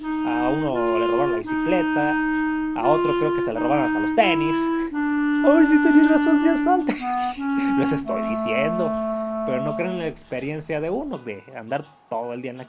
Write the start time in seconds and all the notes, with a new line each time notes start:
0.00 D#4
0.71 F4
1.44 D#4
2.79 F4
3.52 D#4
4.19 E4
4.90 D4
6.98 B3
7.36 C#4
8.03 A3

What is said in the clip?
a uno le robaron la bicicleta, a otro creo que hasta le robaron hasta los tenis. Ay, si tenías razón, se asaltan. Les estoy diciendo. Pero no creen en la experiencia de uno, de andar todo el día en la